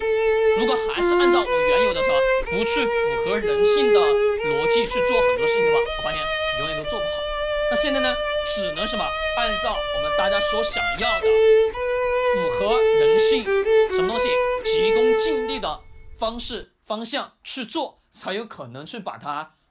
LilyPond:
\new Staff \with { instrumentName = "violin" } { \time 4/4 \tempo 4 = 123 a'2 f'4 b'4 | c''4 ais'2 gis'4~ | gis'4 ais'4 b'4 ais'4 | dis''2 d''2~ |
d''2 dis''2 | d''2 f''8 e''8 a'4 | b'2 a'4. g'8 | a'8 fis'8 b'4 a'2 | }